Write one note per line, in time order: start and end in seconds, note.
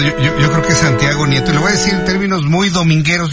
0.00 1.12 G#3
0.00 1.69 E4
0.00 1.11 B4
0.00 1.11 E5
1.11 2.23 F#3
1.11 2.23 A4
1.11 2.22 F#5
1.69 2.23 D#4